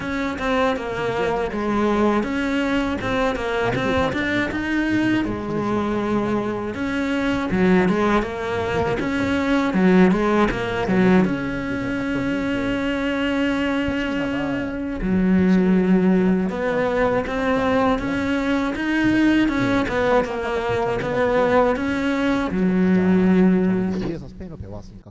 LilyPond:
\new Staff \with { instrumentName = "cello" } { \time 4/4 \tempo 4 = 80 cis'8 c'8 ais4 gis4 cis'4 | c'8 ais8 c'8 d'8 dis'4 gis4~ | gis4 cis'4 fis8 gis8 ais4 | cis'4 fis8 gis8 ais8 fis8 cis'4~ |
cis'1 | fis2 b4 c'4 | cis'4 dis'4 cis'8 b8 ais4 | b4 cis'4 fis2 | }